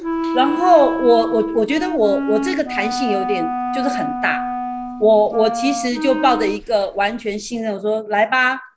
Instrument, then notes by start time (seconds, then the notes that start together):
clarinet
0.00 E4
1.64 D#4
1.97 C#4
2.62 B3
5.27 A#3
5.91 D#4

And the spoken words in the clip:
然后我我我觉得我我这个弹性有点就是很大，我我其实就抱着一个完全信任，我说来吧，